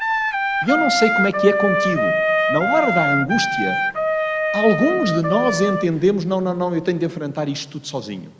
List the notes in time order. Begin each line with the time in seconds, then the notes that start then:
0.00 A5
0.32 G5
0.67 F5
1.32 D5
1.95 D#5
2.60 F5
3.28 G5
3.94 D#5
5.23 D5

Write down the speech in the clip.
E eu não sei como é que é contigo, na hora da angústia, alguns de nós entendemos: não, não, não, eu tenho de enfrentar isto tudo sozinho.